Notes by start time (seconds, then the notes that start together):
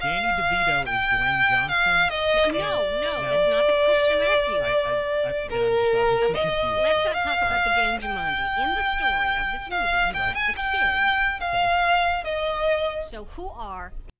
0.00 F5
0.85 G5
1.68 F5
2.09 D#5
2.52 D5
5.50 A#4
6.33 D#5
7.13 F5
8.01 G5
9.70 F5
10.13 G5
10.34 G#5
10.56 G5
11.40 F5
12.23 D#5